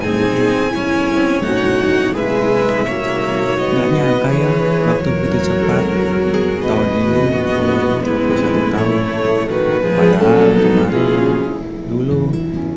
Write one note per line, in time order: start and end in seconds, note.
0.00 0.74 C4
0.00 0.69 D#4
0.00 0.72 G#4
0.00 1.42 G#5
0.69 1.43 C#4
0.69 1.41 E4
0.69 2.14 C#5
1.42 2.14 D#4
1.42 2.13 F#4
1.42 2.13 F#5
2.13 2.86 G#3
2.13 2.85 G#4
2.13 2.85 B4
2.13 3.57 E5
2.85 3.58 A#3
2.85 4.28 F#4
2.85 3.92 C#5
3.57 4.28 B3
3.57 4.29 D#5
3.96 5.03 B4
4.28 5.00 E3
4.28 4.99 G#4
4.28 6.61 C#5
5.00 6.61 F#3
5.00 7.32 F#4
5.00 6.62 A#4
6.61 7.32 B2
6.61 7.31 B4
6.61 8.03 D#5
7.31 8.74 B3
7.31 8.02 B3
7.31 8.02 F#4
8.02 8.73 G#3
8.02 9.49 E4
8.02 8.74 B4
8.76 9.83 A3
8.76 9.49 A3
8.76 9.49 C#5
9.49 9.82 D#3
9.49 9.82 F#4
9.49 10.18 B4
9.82 10.18 F3
9.82 10.18 G#3
9.82 10.18 G#4
10.18 10.90 F#3
10.18 10.54 A3
10.18 10.54 C#4
10.18 10.90 A4
10.54 10.88 B3
10.54 10.87 D#4
10.87 11.62 C#3
10.87 11.59 C#4
10.87 11.59 F4
10.87 11.62 G#4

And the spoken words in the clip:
umurmu. Gak nyangka ya, waktu begitu cepat. Tahun ini umurmu 21 tahun. Padahal kemarin, dulu,